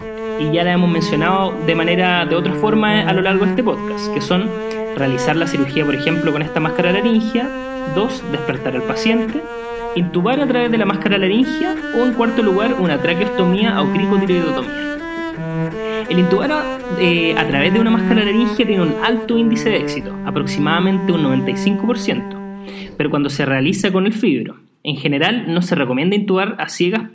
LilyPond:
\new Staff \with { instrumentName = "cello" } { \time 4/4 \tempo 4 = 84 a4 gis4 a4 d4 | e8 fis8 gis4 a4 b8 cis'8 | d'4 b4 c'4. ais8 | a4 ais4 dis2 |
dis'8 d'8 c'4 b4 g4 | c'8 d'8 e'8 e8 a8 b8 c'8 b8 | a8 g8 fis8 gis8 a4 d4 | g1 | }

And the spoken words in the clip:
Y ya las hemos mencionado de manera, de otra forma a lo largo de este podcast, que son realizar la cirugía, por ejemplo, con esta máscara laringea, dos, despertar al paciente, intubar a través de la máscara laringea o, en cuarto lugar, una traqueostomía o cricotiroidotomía. El intubar eh, a través de una máscara laringea tiene un alto índice de éxito, aproximadamente un 95%, pero cuando se realiza con el fibro, en general, no se recomienda intubar a ciegas